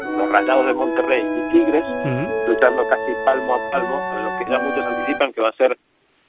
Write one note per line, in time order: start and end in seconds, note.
0.00 0.78 D#4
0.00 0.76 F#4
0.00 1.52 B4
0.00 0.74 F#5
0.76 3.72 E4
0.76 1.12 E4
0.76 2.60 G#5
1.12 1.49 D#4
1.52 1.86 C#4
1.52 4.47 C#5
1.86 2.23 B3
2.27 3.73 A3
2.60 4.45 A5
3.72 4.47 F#3
3.72 5.20 F#4
4.47 5.20 B3
4.47 5.20 D5
4.47 5.20 G5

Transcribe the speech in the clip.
los Rayados de Monterrey y Tigres, luchando casi palmo a palmo, en lo que ya muchos anticipan que va a ser